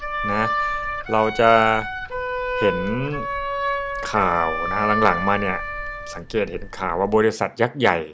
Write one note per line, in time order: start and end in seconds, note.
0.00 1.03 D5
1.05 2.08 F#5
2.10 3.11 B4
3.11 4.14 C#5
4.14 6.21 D5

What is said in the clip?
นะเราจะเห็นข่าวนะหลังๆมาเนี่ยสังเกตเห็นข่าวว่าบริษัทยักษ์ใหญ่